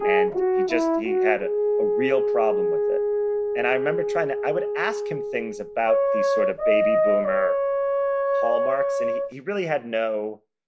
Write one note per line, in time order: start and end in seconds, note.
0.00 0.31 G#4
0.34 0.69 F#4
0.69 1.03 E4
1.04 1.38 F#4
1.38 5.84 G#4
5.84 6.53 C#5
6.58 7.24 D#5
7.24 9.31 C#5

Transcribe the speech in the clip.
And he just, he had a, a real problem with it. And I remember trying to, I would ask him things about these sort of baby boomer hallmarks. And he, he really had no,